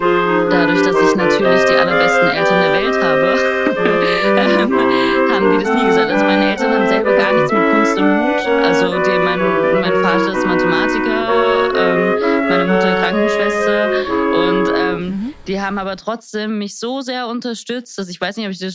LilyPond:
<<
  \new Staff \with { instrumentName = "trumpet" } { \time 4/4 \tempo 4 = 128 c''4 b'4 c''8 d''8 dis''4 | f''4 g''4 dis''2 | d''2 c''2 | fis''4 g''4 fis''8 e''8 d''4 |
e''4 fis''2 d''4 | cis''8 d''16 e''16 cis''4 b'2 | cis''4 dis''4 e''4 fis''4 | dis''2 cis''2 | }
  \new Staff \with { instrumentName = "clarinet" } { \time 4/4 gis'4. g'4 b'8 c''4 | d''8 c''8 d''4 c''2~ | c''4 b'4 g'2 | a'4 b'4 c''4 b'4 |
a'4. b'8 cis''4 b'4~ | b'4 ais'4 fis'2 | cis''4 a'8 gis'4 cis''4.~ | cis''4 c''4 gis'2 | }
  \new Staff \with { instrumentName = "clarinet" } { \time 4/4 f'8 dis'8 d'4 dis'8 f'8 g'4 | gis'4 g'2. | gis'4 g'8 f'8 e'4. d'8 | c'4 d'4 c'4 g'8 fis'8 |
e'4 d'4 cis'4 fis'4 | g'4 fis'8 e'8 dis'2 | fis'2 e'8 gis'8 a'4 | gis'4. fis'8 e'2 | }
  \new Staff \with { instrumentName = "bassoon" } { \time 4/4 f2 dis8 d8 c8 c'8~ | c'4 b4 c'2 | f4 g4 c4 c'8 ais8 | a4 g4 a4 b4 |
cis'4 d'4 ais4 b4 | e4 fis4 b,2 | ais4 c'4 cis'4 fis4 | gis2 cis2 | }
>>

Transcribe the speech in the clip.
Dadurch, dass ich natürlich die allerbesten Eltern der Welt habe, ähm, haben die das nie gesagt. Also meine Eltern haben selber gar okay. nichts mit Kunst im Hut. Also die, mein, mein Vater ist Mathematiker, ähm, meine Mutter Krankenschwester und ähm, mhm. die haben aber trotzdem mich so sehr unterstützt, dass ich weiß nicht, ob ich das